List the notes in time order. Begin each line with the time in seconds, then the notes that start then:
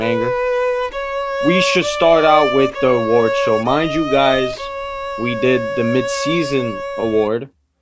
0.00 B4
0.91 C#5
1.81 D5
2.74 C#5
3.64 D#5
4.57 C#5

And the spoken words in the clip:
anger. We should start out with the award show. Mind you, guys, we did the mid-season award,